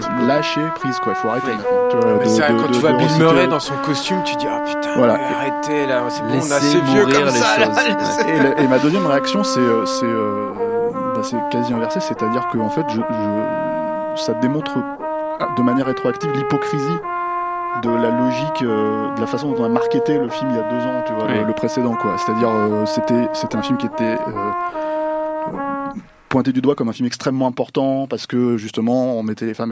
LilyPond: \new Staff \with { instrumentName = "trombone" } { \time 4/4 \tempo 4 = 74 e'4 fis'4 b4 cis'8 d'8 | e'8 cis'8 d'2. | e'4 d'2 c'4~ | c'4 ais8 c'8 d'8 dis'8 f'8 d'8 |
dis'2 cis'8 dis'8 f'8 g'8 | gis'4 f'4 dis'4 cis'4 | ais4 dis'2 f'4 | dis'4 cis'8 dis'8 f'8 dis'4 cis'8 | }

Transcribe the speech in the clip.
lâcher prise, quoi. Il faut arrêter Oui. maintenant. Tu vois, Mais de- c'est vrai, de- quand de- tu vois Bill Murray dans son costume, tu dis ah putain, Voilà. arrêtez là, c'est bon, on a assez vieux comme les ça. là, choses. et, la- et ma deuxième réaction, c'est c'est bah, c'est quasi inversé, c'est-à-dire que en fait, je, je, ça démontre de manière rétroactive l'hypocrisie de la logique, euh, de la façon dont on a marketé le film il y a deux ans, tu vois, Oui. le, le précédent, quoi. C'est-à-dire, euh, c'était c'était un film qui était euh, pointé du doigt comme un film extrêmement important parce que justement on mettait les femmes